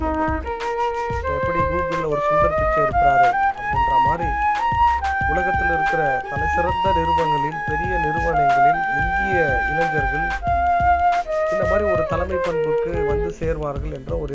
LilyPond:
\new Staff \with { instrumentName = "flute" } { \time 4/4 \tempo 4 = 144 dis'4 ais'2 c''4~ | c''4 d''4 dis''4 f''4 | g''8 gis''8 ais''4 gis''4 ais''4 | g''2. gis''4 |
ais''2 gis''2 | f''4 g''2.~ | g''4 f''2 dis''4~ | dis''4 cis''8 c''8 ais'4 gis'4 | }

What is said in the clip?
கொண்டிருக்கிறது இப்போ எப்படி கூகுளில் ஒரு சுந்தர் பிச்சை இருக்கிறாரு அப்படின்ற மாதிரி உலகத்தில் இருக்கிற தலை சிறந்த நிறுவனங்களில் பெரிய நிறுவனங்களில் இந்திய இளைஞர்கள் இந்த மாதிரி ஒரு தலைமை பண்புக்கு வந்து சேர்வார்கள் என்ற ஒரு